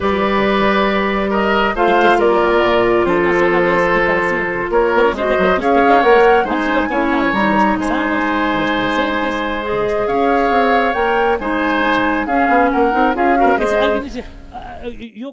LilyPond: <<
  \new Staff \with { instrumentName = "flute" } { \time 4/4 \tempo 4 = 137 d''2. dis''4 | f''4 d''2 c''4~ | c''2~ c''8. cis''4 dis''16~ | dis''8. f''4 fis''4 gis''4~ gis''16~ |
gis''8. ais''4 gis''2~ gis''16~ | gis''2 dis''4 f''4~ | f''4 g''4 gis''2 | f''4 fis''4 f''4 dis''4 | }
  \new Staff \with { instrumentName = "oboe" } { \time 4/4 b'2. ais'4 | c''4 ais'2 a'4~ | a'2~ a'8. ais'4 c''16~ | c''8. cis''2 c''4 cis''16~ |
cis''4.~ cis''16 c''2~ c''16~ | c''2. cis''4~ | cis''2 c''2 | gis'4 ais'4 gis'8 ais'8 c''4 | }
  \new Staff \with { instrumentName = "clarinet" } { \time 4/4 g'1 | f'1~ | f'2.~ f'8. fis'16~ | fis'8. gis'4 ais'4 dis'4 e'16~ |
e'8. dis'2.~ dis'16~ | dis'2 gis'2~ | gis'4 ais'4 dis'2 | cis'4. dis'8 f'8 fis'8 gis'4 | }
  \new Staff \with { instrumentName = "bassoon" } { \time 4/4 g1 | a4 ais4 ais,4 f4~ | f2~ f8. ais4 gis16~ | gis16 fis8 cis'4 ais4 gis4 cis'16~ |
cis'8. g4 gis2~ gis16~ | gis2. cis'4 | c'4 ais4 gis2 | cis'8 b8 ais8 c'8 cis'4 gis4 | }
>>